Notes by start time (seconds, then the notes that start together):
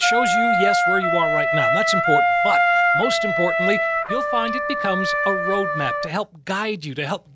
0.00 F5
1.02 E5
2.03 F5
3.02 E5
4.08 D5